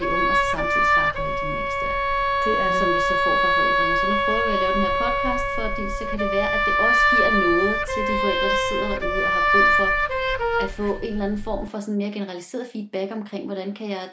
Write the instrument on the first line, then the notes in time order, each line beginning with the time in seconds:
oboe
0.00 C#5
0.57 D5
1.14 C#5
6.18 D5
7.88 C5
9.00 D5
10.09 C5
10.39 A#4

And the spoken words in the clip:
de unge, og så samtidig svare på alle de mails der, det er det. som vi så får fra forældrene. Så nu prøver vi at lave den her podcast, fordi så kan det være, at det også giver noget til de forældre, der sidder derude og har brug for at få en eller anden form for sådan mere generaliseret feedback omkring, hvordan kan jeg